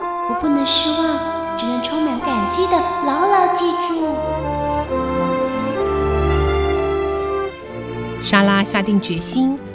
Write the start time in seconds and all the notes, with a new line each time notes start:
0.00 F4
0.42 E4
2.21 F4
3.97 D#4
4.42 D4
4.86 C4
5.75 G4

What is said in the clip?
我不能失望，只能充满感激的牢牢记住。莎拉下定决心，